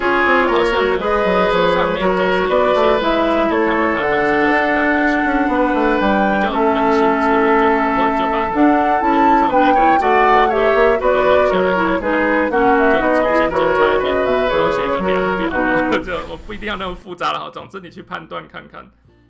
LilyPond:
<<
  \new Staff \with { instrumentName = "flute" } { \time 4/4 \tempo 4 = 120 cis''2 dis''4 cis''4~ | cis''4 d''4 e''4 cis''4 | fis''1 | g''4 e''2.~ |
e''4 fis''4 a''4 g''4 | fis''4 e''4 d''4 cis''4 | b'4 fis''8 e''8 dis''4 cis''4 | dis''8 e''8 cis''2 b'4 | }
  \new Staff \with { instrumentName = "oboe" } { \time 4/4 gis'4 ais'4 b'2 | ais'4 b'2 a'4~ | a'2. b'4~ | b'4 a'2.~ |
a'2. b'8 cis''8 | d''4 cis''4 b'4 ais'4 | gis'4 fis'4. gis'8 ais'4 | b'2 ais'4 fis'4 | }
  \new Staff \with { instrumentName = "clarinet" } { \time 4/4 f'4. fis'8 gis'2 | fis'2 e'2 | d'1~ | d'4 cis'2.~ |
cis'4 d'4 e'4 d'8 e'8 | fis'4 g'4 fis'4. e'8 | dis'4 cis'4 dis'8 e'8 fis'4~ | fis'4 gis'4 fis'8. e'16 dis'4 | }
  \new Staff \with { instrumentName = "bassoon" } { \time 4/4 cis'8 c'8 ais4 gis8 fis8 f4 | fis4 b8 a8 gis4 a4 | d4 d'4. cis'8 b8 a8 | g4 a2.~ |
a4 d'4 cis'4 b4 | a4. ais8 b4 fis4 | gis4 ais4 b4 e8 dis8 | cis8 b,8 e8 cis8 fis4 b,4 | }
>>